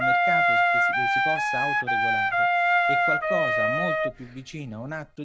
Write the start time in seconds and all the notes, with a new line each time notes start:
0.00 F5
0.93 G5
1.36 G#5
1.86 G5
2.31 F5
3.21 D#5